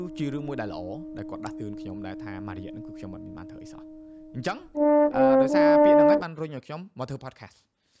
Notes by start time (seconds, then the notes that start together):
0.00 D#4
4.75 D4
5.12 C4
5.48 D4